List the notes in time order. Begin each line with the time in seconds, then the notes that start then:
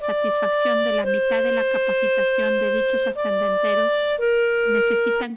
0.00 D5
1.03 C5
3.14 D5
4.18 A#4